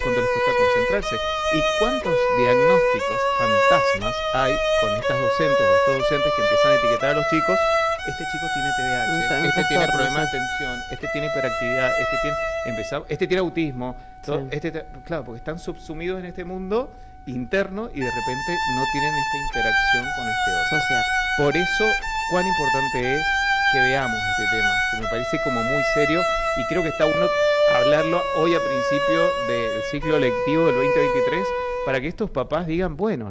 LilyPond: \new Staff \with { instrumentName = "violin" } { \time 4/4 \tempo 4 = 60 b'4 dis''4 b'4 cis''4 | dis''4 cis''4 d''4 e''4 | fis''2. e''4~ | e''4 fis''2.~ |
fis''2 a''4. g''8 | fis''4. g''8 a''4 g''4 | fis''4 e''2 d''4 | cis''2 b'2 | }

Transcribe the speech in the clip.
¿Cuánto les cuesta concentrarse? ¿Y cuántos diagnósticos fantasmas hay con estas docentes o estos docentes que empiezan a etiquetar a los chicos? Este chico tiene TDAH, Un este tiene problemas de atención, este tiene hiperactividad, este tiene este tiene autismo, todo- Sí. este te- claro, porque están subsumidos en este mundo interno y de repente no tienen esta interacción con este otro. Social. Por eso, cuán importante es que veamos este tema, que me parece como muy serio y creo que está bueno hablarlo hoy a principio del ciclo lectivo del 2023 para que estos papás digan, bueno,